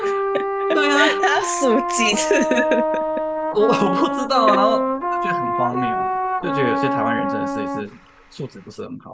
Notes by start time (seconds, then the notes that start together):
0.00 G4
1.40 F4
2.13 D#4
3.58 C#4
4.29 C4
5.00 F4
5.73 F#4
6.42 C#4